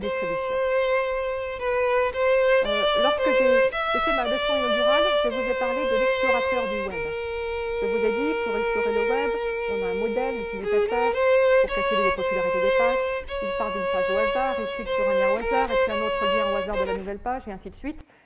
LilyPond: \new Staff \with { instrumentName = "violin" } { \time 4/4 \tempo 4 = 113 c''2. b'4 | c''4 d''4 c''4 e''4 | d''2 c''2~ | c''4 ais'2.~ |
ais'1 | gis'8 ais'8 c''4 cis''4 c''4~ | c''4 cis''2. | c''4 ais'8 c''8 cis''4. c''16 ais'16 | }